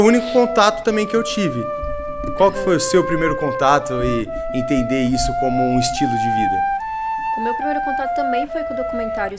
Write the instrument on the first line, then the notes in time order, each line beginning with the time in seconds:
flute
0.00 E5
0.88 D5
2.54 C5
3.79 D5
4.25 E5
5.10 F5
5.94 G5
6.78 A5
7.60 G5
8.03 F5
8.47 E5